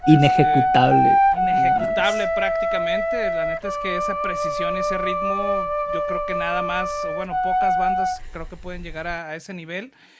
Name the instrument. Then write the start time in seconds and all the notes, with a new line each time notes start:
flute
0.00 F#5
0.89 G5
1.35 F#5
1.78 E5
3.62 D5
7.27 F#5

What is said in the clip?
Inejecutable. Este, inejecutable prácticamente, la neta es que esa precisión, ese ritmo, yo creo que nada más, o bueno, pocas bandas creo que pueden llegar a, a ese nivel.